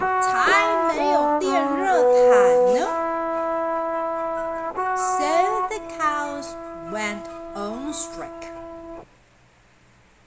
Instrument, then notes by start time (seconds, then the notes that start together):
trombone
0.00 F#4
0.49 E4
0.95 D4
1.42 C#4
1.89 B3
2.83 E4
4.76 F#4
5.70 E4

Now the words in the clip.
才没有电热毯呢。So the cows went on strike.